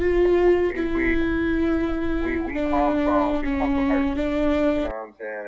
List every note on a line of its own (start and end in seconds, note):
0.00 0.72 F4
0.76 2.53 E4
2.53 3.44 D4
3.44 4.16 C#4
4.16 4.88 D4